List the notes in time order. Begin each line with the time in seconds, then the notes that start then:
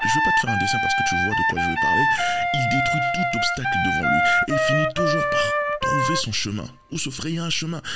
0.00 A5
0.46 G5
1.31 A5
1.55 G5
1.76 A5
2.17 F5
3.63 G5
4.02 F5
4.49 D#5
4.96 D5
5.81 C5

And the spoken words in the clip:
Je ne vais pas te faire un dessin parce que tu vois de quoi je veux parler. Il détruit tout obstacle devant lui et il finit toujours par trouver son chemin ou se frayer un chemin.